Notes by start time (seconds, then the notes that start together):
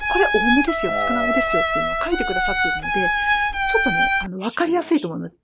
0.00 G#5
0.67 E5
2.10 F#5
2.82 G#5
3.53 G5